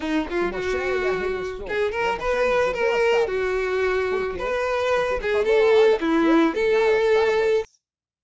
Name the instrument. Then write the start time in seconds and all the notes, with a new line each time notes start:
violin
0.00 D#4
0.30 F4
0.52 F#4
1.68 G#4
1.91 A#4
2.19 B4
2.73 A#4
3.27 F#4
4.38 B4
5.22 G#4
5.44 A4
6.00 E4
6.55 A4